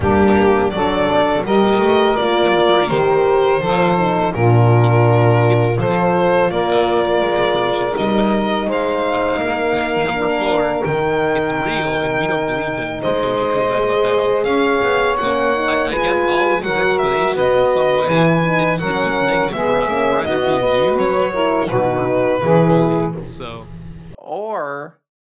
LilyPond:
<<
  \new Staff \with { instrumentName = "violin" } { \time 4/4 \tempo 4 = 83 g'4 d''4 dis''4 d''4 | c''2 ais'2 | c''4 d''2 dis''4 | f''2. g''4~ |
g''2 dis''2 | f''4 fis''4 gis''4 fis''8 e''8 | dis''4 gis''4 fis''4 e''4 | dis''4 cis''4 b'2 | }
  \new Staff \with { instrumentName = "saxophone" } { \time 4/4 d'4 a'4 ais'2~ | ais'4 a'4 f'2 | a'4 ais'2. | c''4 ais'2.~ |
ais'2 c''2 | cis''2 b'4 ais'4 | b'2 ais'4 gis'4 | fis'8 b'4 ais'8 fis'4 gis'4 | }
  \new Staff \with { instrumentName = "horn" } { \time 4/4 ais4 d'4 g'4 f'4 | g'4 f'8 dis'8 d'2 | f'2. dis'4~ | dis'2 d'4 dis'4~ |
dis'2. gis'4~ | gis'4 cis'8 dis'8 f'4 fis'4~ | fis'4 e'8 dis'8 cis'4 b8 cis'8 | dis'16 e'16 fis'4 e'8 dis'4 e'4 | }
  \new Staff \with { instrumentName = "double bass" } { \time 4/4 g4 fis4 g8 a8 ais4 | dis4 f4 ais,2 | f4 ais4 gis4 g4 | gis4 ais2 dis4~ |
dis2 gis2 | cis'8 b8 ais4 gis4 fis4 | b4 e4 fis4 gis8 ais8 | b4 fis4 b,4 e4 | }
>>